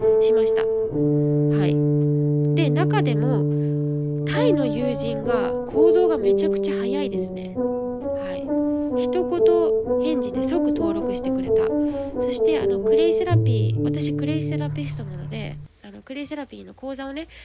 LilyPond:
\new Staff \with { instrumentName = "tuba" } { \time 4/4 \tempo 4 = 131 a2 d2~ | d1~ | d4. d'4 cis'4 b8~ | b8 a4 g2 fis8~ |
fis8 b4 cis'4 d'4 b8~ | b8 a4 b4 c'8 d'8 e'8 | b8 c'8 a8 d'8 cis'8 b8 a8 g8 | a4 a,4 d2 | }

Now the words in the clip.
しました。はい。で中でもタイの友人が行動がめちゃくちゃ早いですね。はい。一言返事で即登録してくれた。そしてあのクレイセラピー私クレイセラピストなのであのクレイセラピーの講座をね